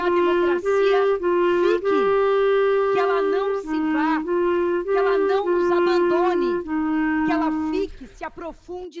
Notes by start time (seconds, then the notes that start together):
0.00 F4
0.61 G4
1.19 F4
1.81 G4
3.63 D#4
4.23 F4
4.84 G4
5.43 F4
6.63 D#4